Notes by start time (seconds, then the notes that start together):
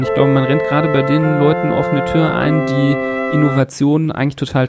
0.00 A3 A4 C5 E5
1.22 F3 F5
2.39 C4 G4 E5